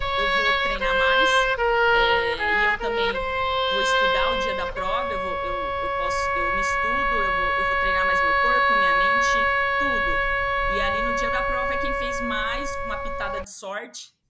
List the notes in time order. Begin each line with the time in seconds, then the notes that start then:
0.00 C#5
0.80 C5
1.57 A#4
2.38 G#4
2.80 A#4
3.13 C5
4.75 C#5